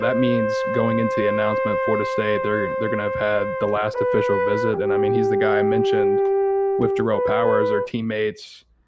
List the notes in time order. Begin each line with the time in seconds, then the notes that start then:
0.00 C5
3.94 B4
4.74 G4
7.09 B4